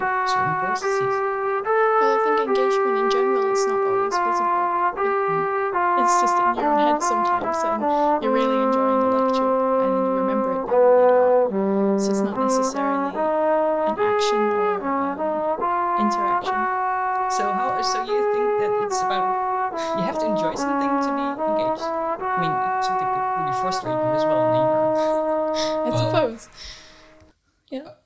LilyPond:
\new Staff \with { instrumentName = "trombone" } { \time 4/4 \tempo 4 = 73 fis'4 g'4 a'4 g'4~ | g'4 f'4 g'4 f'4 | d'8 f'8 e'8 d'8 c'2~ | c'4 b4 g4 c'8 cis'8 |
dis'4 gis'4 cis'8 dis'8 f'4 | fis'2 gis'4 fis'4 | e'8 dis'8 cis'4 dis'8 e'8 fis'4~ | fis'4 dis'2. | }